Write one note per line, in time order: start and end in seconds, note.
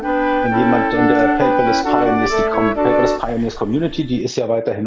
0.00 0.49 B3
0.00 0.45 D4
0.00 0.48 B4
0.00 0.92 G5
0.49 0.91 C#4
0.49 0.95 E4
0.49 1.39 A4
0.91 1.36 D4
0.91 1.63 D4
0.91 1.39 F#5
1.38 1.61 B3
1.38 1.84 B4
1.38 1.82 G5
1.63 1.84 C#4
1.63 1.83 E4
1.82 2.30 D4
1.82 2.17 F#4
1.82 2.05 A4
1.82 2.27 F#5
2.05 2.50 D5
2.19 2.29 G4
2.29 2.74 A3
2.29 2.51 A4
2.29 2.74 E5
2.52 2.75 E4
2.52 2.74 C#5
2.74 3.19 D4
2.74 3.20 F#4
2.74 3.21 A4
2.74 3.20 D5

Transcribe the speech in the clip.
Wenn jemand in der Paperless Pioneers, die Com Paperless Pioneers Community, die ist ja weiterhin